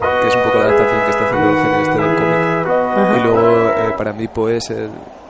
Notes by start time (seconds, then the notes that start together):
0.00 B3 F#4 B4 D#5
0.64 G#3 G#4 E5
1.32 D#3 F#4 F#5
1.98 E3 G#4 E5
2.64 B3 F#4 D#5
3.33 C#4 E4 E5
3.64 A#4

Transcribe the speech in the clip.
que es un poco la adaptación que está haciendo el genio este del cómic. Y luego, eh, para mí, pues,